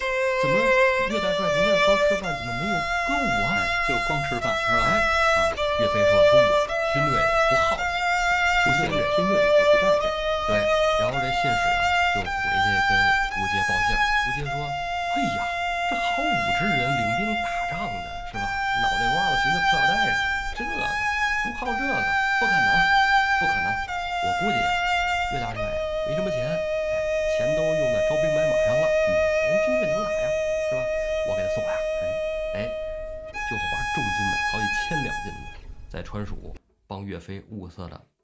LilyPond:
\new Staff \with { instrumentName = "violin" } { \time 4/4 \tempo 4 = 54 c''4 d''4 f''2 | e''4 d''4 e''4 f''4 | d''4 dis''4 f''4 g''4 | gis''4 f''2.~ |
f''8 g''2 gis''4 g''8~ | g''4. f''4. dis''4~ | dis''1~ | dis''2 gis''2 | }